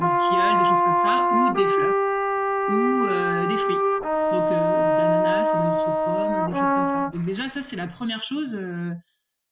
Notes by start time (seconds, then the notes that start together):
0.00 F4
1.54 G4
4.03 D#4
6.50 C#4